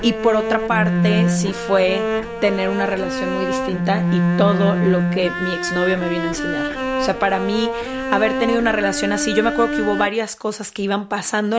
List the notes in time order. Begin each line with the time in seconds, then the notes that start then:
0.00 A3
0.70 F3
1.50 A#3
1.85 A3
2.23 A#3
2.98 C4
3.72 F3
5.23 F4
5.98 E4
6.35 D4
6.74 C4
7.10 A#3
7.84 C4
8.61 D4